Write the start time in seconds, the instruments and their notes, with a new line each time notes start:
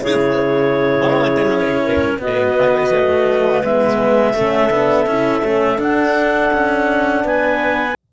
0.00 cello C#3, horn E4, clarinet G#4 C#5
1.46 cello C#4
1.83 clarinet A#4
2.18 cello B3, horn F#4, clarinet B4 D#5
2.90 cello A3
3.63 cello G#3, horn B3, clarinet E5
4.33 cello A3, horn C#4, clarinet A4
4.70 cello B3, horn D4
5.06 cello C#4, horn E4
5.41 cello A3, horn C#4
5.76 horn D4, cello D4, clarinet F#5
6.53 cello C#4
7.24 cello B3, clarinet B4 G#5